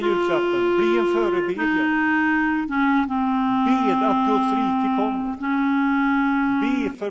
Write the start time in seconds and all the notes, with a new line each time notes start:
0.00 F4
1.55 D#4
2.67 C#4
3.07 C4
5.38 C#4